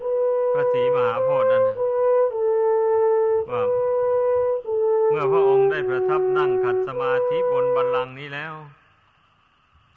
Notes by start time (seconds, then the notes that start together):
0.00 B4
1.14 C5
1.75 B4
2.30 A4
3.48 B4
4.64 A4
5.19 G4
5.73 F#4
6.92 B4